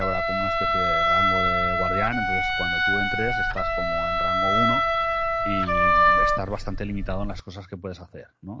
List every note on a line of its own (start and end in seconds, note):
0.00 2.11 E5
2.11 3.54 F#5
3.56 5.67 E5
5.67 6.38 D5